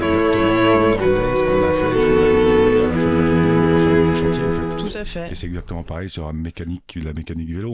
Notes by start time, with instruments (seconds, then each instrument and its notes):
0.00 cello A3, viola A3, violin E4 C#5
0.99 cello D#3, viola F#3, violin F#4 B4
1.93 viola B3, violin A4
2.91 cello E3, violin E4 G#4